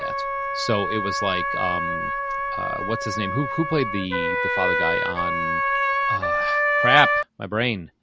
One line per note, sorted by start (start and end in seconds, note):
0.00 4.10 C#5
4.10 5.13 B4
5.15 6.19 C#5
6.21 7.23 D5